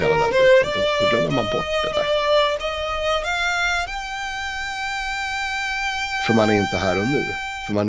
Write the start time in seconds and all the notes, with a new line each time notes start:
0.00 A#4
0.31 C5
0.63 D5
1.30 D#5
1.92 D5
2.60 D#5
3.24 F5
3.86 G5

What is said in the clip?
hela den biten, då, då glömmer man bort det där. För man är inte här och nu, för man